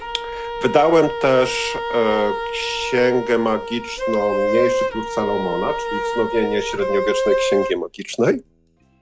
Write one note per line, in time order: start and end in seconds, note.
0.00 3.98 A#4
3.98 4.90 C5
4.90 6.78 A#4
6.79 7.72 C5